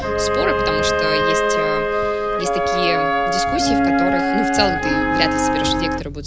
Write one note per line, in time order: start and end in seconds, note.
0.00 2.41 G#3
0.00 3.58 G#4
0.00 2.39 C5
0.00 2.42 D#5
2.39 3.56 C#3
2.39 3.58 C#5
2.39 4.19 F5
3.56 4.76 C#4
3.56 4.78 C#4
3.56 5.99 G#4
4.19 4.79 F#5
4.79 6.00 C4
4.79 6.01 D#4
4.79 5.99 G#5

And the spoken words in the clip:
споры, потому что есть э, есть такие дискуссии, в которых, ну, в целом ты вряд ли соберешь людей, которые будут